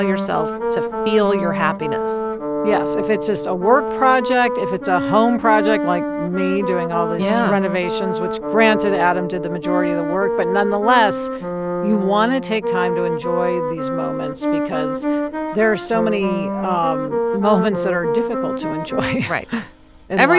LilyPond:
\new Staff \with { instrumentName = "bassoon" } { \time 4/4 \tempo 4 = 100 g8 a8 ais8 a8 g4 a4 | d2 a4 b4 | cis'4 d'4. cis'8 b8 a8 | g4 a4 d2 |
d'4 ais4 c'4 f4~ | f4 ais4 b4 c'4 | d'8 c'8 d'8 dis'8 f'8 f8 g4 | c'8 ais8 a8 f8 ais8 c'8 dis'8 c'8 | }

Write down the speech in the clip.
yourself to feel your happiness. Yes, if it's just a work project, if it's a home project like me doing all these Yeah. renovations, which granted Adam did the majority of the work, but nonetheless, you want to take time to enjoy these moments because there are so many um, moments that are difficult to enjoy. Right. Every